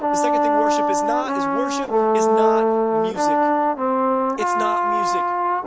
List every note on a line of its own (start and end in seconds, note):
0.00 1.25 D4
1.25 1.87 C#4
1.89 3.14 A3
3.14 3.76 D4
3.76 4.38 C4
4.38 5.63 F4